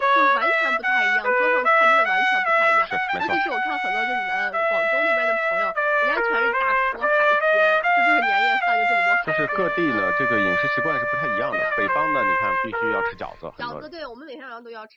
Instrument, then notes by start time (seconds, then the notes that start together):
trumpet
0.00 C#5
0.40 E5
0.82 F#5
1.24 B4
1.64 E5
2.05 F#5
2.45 E5
2.90 F#5
3.08 G5
3.19 A5
3.29 G5
3.51 F#5
4.52 E5
5.75 D5
6.16 A#4
6.53 C5
7.01 D5
7.40 D#5
7.83 F5
8.22 G5
8.61 F5
9.27 D#5
9.48 D5
11.51 D#5
11.70 D5
11.88 C5
12.72 A#4